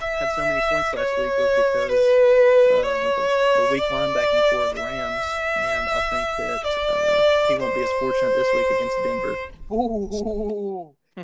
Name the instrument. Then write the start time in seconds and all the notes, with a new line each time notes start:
violin
0.00 E5
0.96 C#5
1.89 B4
2.83 C#5
3.77 D5
4.75 E5
6.63 D5
7.59 C5